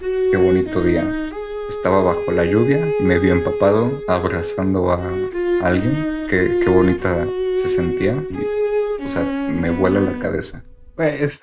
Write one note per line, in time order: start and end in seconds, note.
0.00 0.65 F#4
0.65 1.31 D#4
1.31 4.97 G#4
4.98 5.31 F#4
5.32 5.65 F4
5.65 6.32 D#4
6.32 6.99 F4
6.99 8.32 F#4
8.34 8.98 G#4
8.98 9.65 C#4
9.68 10.34 B3